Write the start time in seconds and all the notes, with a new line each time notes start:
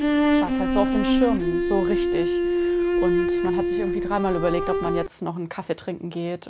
0.00 D4
0.47 C4
1.39 F4
4.14 G4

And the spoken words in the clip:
war es halt so auf den Schirmen, so richtig. Und man hat sich irgendwie dreimal überlegt, ob man jetzt noch einen Kaffee trinken geht